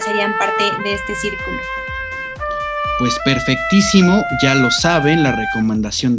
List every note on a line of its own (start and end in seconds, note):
0.00 0.79 A4
0.79 2.39 C5
2.39 3.19 D5
3.19 3.99 E5
4.00 4.80 F5
4.82 5.62 G5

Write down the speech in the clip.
serían parte de este círculo. Pues perfectísimo, ya lo saben, la recomendación